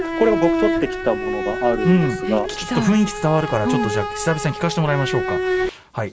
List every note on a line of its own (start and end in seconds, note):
0.00 0.81 E4
0.83 2.44 F#4
2.44 4.86 G#4
4.86 5.68 F#4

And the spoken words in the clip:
これが僕取ってきたものがあるんですが、ちょっと雰囲気伝わるから、ちょっとじゃあ、久々に聞かせてもらいましょうか。はい。